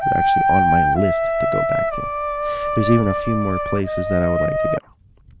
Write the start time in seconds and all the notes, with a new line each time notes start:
0.00 G5
0.95 E5
1.90 D5
3.83 D#5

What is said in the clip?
is actually on my list to go back to there's even a few more places that i would like to go.